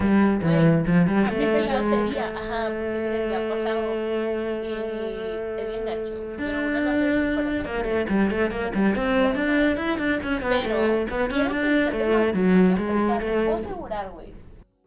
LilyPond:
\new Staff \with { instrumentName = "cello" } { \time 4/4 \tempo 4 = 141 g4 e4 f8 g8 a4 | gis4 a2.~ | a1~ | a2. d'4~ |
d'2 ais8 a8 g8 a8 | ais8 g8 c'4 d'4 e'8 d'8 | cis'8 b8 a4 b8 cis'8 d'4 | a4 fis4 gis4 a4 | }